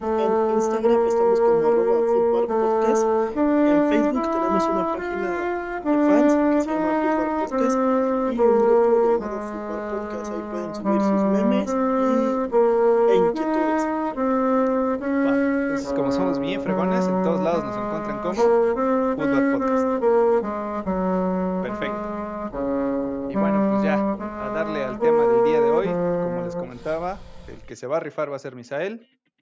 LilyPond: \new Staff \with { instrumentName = "bassoon" } { \time 4/4 \tempo 4 = 72 a4 ais2 a4 | d'4 e'4 f'4 d'4 | dis'4 c'4 ais4 gis4~ | gis4 g4 c'4 ais4 |
dis'4 c'4 cis'4 cis4 | fis4 gis4 ais8 c'8 cis'8 c'8 | ais8 gis8 fis4 gis4 cis4 | g4 gis4 ais4 f4 | }